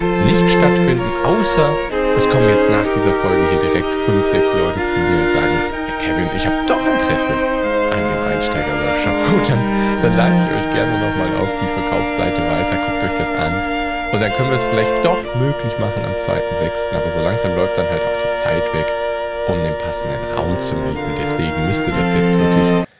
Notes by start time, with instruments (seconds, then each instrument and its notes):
0.00 cello F3, viola F4, violin A4 C5
0.94 cello A#3, violin A#4 C#5
1.88 cello C4, viola D#4, violin G#4 C5
2.39 cello C#4
2.84 cello D#4, violin G4 A#4
3.78 viola G4, violin A#4 D#5
4.76 cello D4, viola F4, violin F5
5.70 viola D#4, cello D#4, violin G5
6.65 cello C4, violin C5
7.62 cello G#3, violin F5
8.55 cello A#3, viola D4, violin A#4
9.03 cello G#3
9.51 cello G3, viola D#4, violin G5
9.98 cello F3
10.49 cello D#3
11.41 cello A#3, viola D4, violin F5
14.28 cello A3, viola F4, violin C5
15.23 cello A#3, violin A#4 D5
20.01 cello A#2
20.47 cello C3
20.93 cello D3, violin F5
21.42 cello D#3
21.89 cello F3, viola C4, violin A4
22.37 violin D#5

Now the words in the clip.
nicht stattfinden, außer es kommen jetzt nach dieser Folge hier direkt fünf, sechs Leute zu mir und sagen, Kevin, ich habe doch Interesse an dem Einsteiger-Workshop. Gut, dann, dann leite ich euch gerne nochmal auf die Verkaufsseite weiter, guckt euch das an. Und dann können wir es vielleicht doch möglich machen am 2.6. Aber so langsam läuft dann halt auch die Zeit weg, um den passenden Raum zu mieten. Deswegen müsste das jetzt wirklich